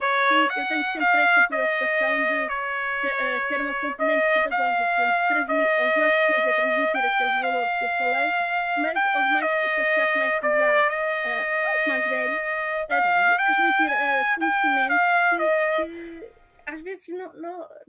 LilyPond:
\new Staff \with { instrumentName = "trumpet" } { \time 4/4 \tempo 4 = 121 cis''4 fis''4 f''4 dis''4~ | dis''4 cis''2. | dis''4 f''2 dis''4~ | dis''2 g''4 f''4~ |
f''2 g''4 dis''4~ | dis''4 d''4 dis''2~ | dis''2 f''4 g''4 | gis''4 g''4 f''4 dis''4 | }